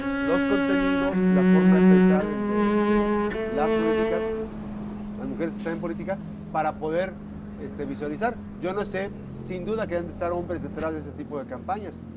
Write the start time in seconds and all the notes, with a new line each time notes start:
0.00 C#4
1.12 F#3
2.19 G#3
3.32 A3
4.43 G#3